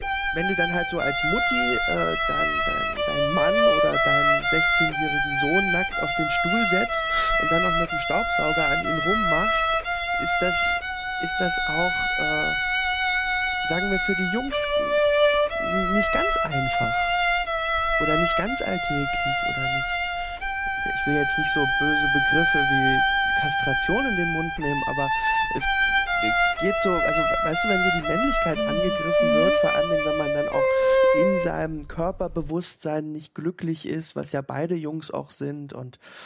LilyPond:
\new Staff \with { instrumentName = "violin" } { \time 4/4 \tempo 4 = 61 g''4 f''4 e''4 d''4 | e''8 f''8 g''4 f''4 e''4 | f''4 e''4 f''4 fis''4~ | fis''2~ fis''8. d''4 e''16~ |
e''8. f''4 e''4 f''4~ f''16~ | f''8. g''2.~ g''16~ | g''4 a''4 g''8 f''8 e''4 | f''8 e''8 d''2 c''4 | }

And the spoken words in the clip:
wenn du dann halt so als Mutti äh, dein, dein, dein Mann oder deinen 16-jährigen Sohn nackt auf den Stuhl setzt und dann noch mit dem Staubsauger an ihn rummachst, ist das, ist das auch, äh, sagen wir, für die Jungs nicht ganz einfach oder nicht ganz alltäglich oder nicht. Ich will jetzt nicht so böse Begriffe wie Kastration in den Mund nehmen, aber es geht so, also weißt du, wenn so die Männlichkeit mhm. angegriffen mhm. wird, vor allen Dingen, wenn man dann auch in seinem Körperbewusstsein nicht glücklich ist, was ja beide Jungs auch sind und